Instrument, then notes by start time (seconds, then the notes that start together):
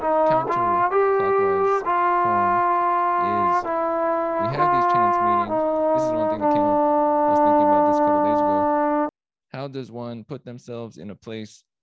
trombone
0.00 D#4
0.48 F4
0.90 G4
1.85 F4
3.63 E4
4.57 F4
5.47 D#4
6.38 D4